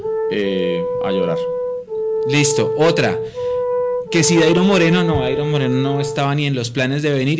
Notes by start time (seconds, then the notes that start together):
0.00 A4
0.41 B4
1.87 A4
3.33 B4
4.06 A4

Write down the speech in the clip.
eh, a llorar. Listo, otra. Que si Dairo Moreno, no, Dairo Moreno no estaba ni en los planes de venir